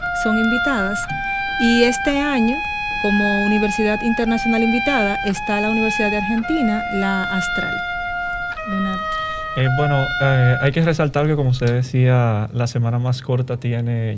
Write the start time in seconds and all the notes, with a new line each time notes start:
0.00 F5
1.07 G5
2.14 G#5
4.25 G5
5.34 G#5
6.42 F5
8.55 D#5
9.63 F5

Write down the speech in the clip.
son invitadas. Y este año, como universidad internacional invitada, está la Universidad de Argentina, la Astral. Leonardo. Eh, bueno, eh, hay que resaltar que como usted decía, la semana más corta tiene